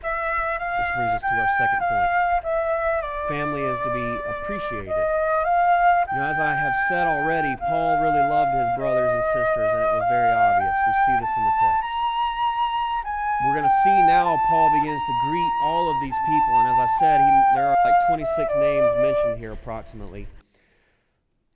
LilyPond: \new Staff \with { instrumentName = "flute" } { \time 4/4 \tempo 4 = 99 e''4 f''4 g''4 f''4 | e''4 d''2. | dis''4 f''4 g''2~ | g''8 f''2 dis''4.~ |
dis''8 f''4 g''4 a''4 ais''8~ | ais''4. gis''4 g''4 a''8~ | a''8 ais''2 a''4. | g''4 f''4 e''8 d''4. | }